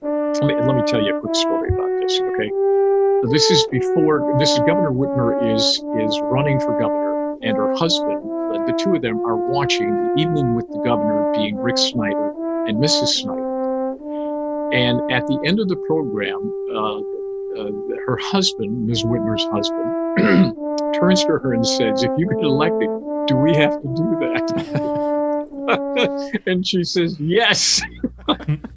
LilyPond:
\new Staff \with { instrumentName = "horn" } { \time 4/4 \tempo 4 = 73 d'4. e'8 fis'4 g'4 | a'8 fis'8 d'4 cis'4 d'4~ | d'4 c'8 d'8 e'4 f'4~ | f'4 d'4 c'8 d'8 e'8 d'8 |
c'4 d'2 g'4~ | g'2. e'4~ | e'4 d'4 c'4 a4 | d'4 e'4 d'4 cis'4 | }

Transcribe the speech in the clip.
let me, let me tell you a quick story about this, okay? This is before, this is Governor Whitmer is, is running for governor and her husband, the, the two of them are watching the evening with the governor being Rick Snyder and Mrs. Snyder. And at the end of the program, uh, uh, her husband, Ms. Whitmer's husband, turns to her and says, if you get elected, do we have to do that? and she says, yes.